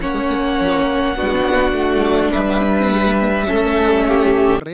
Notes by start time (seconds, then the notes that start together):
0.00 A#3 C#4 C#5 F#5
1.16 B3 D4 F#4
1.72 A3
2.31 G3 B4 E5
3.46 A3 C#4 A4
4.07 G4